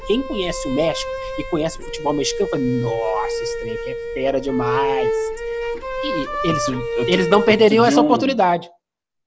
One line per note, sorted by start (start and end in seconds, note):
0.00 1.79 C5
1.81 4.47 A#4
4.47 5.35 A4
5.35 5.80 A#4
5.81 6.24 C5
6.24 6.69 D5
6.73 7.62 A#4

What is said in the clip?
quem conhece o México e conhece o futebol mexicano, fala: "Nossa, esse trem aqui é fera demais". E eles, eles não perderiam essa oportunidade.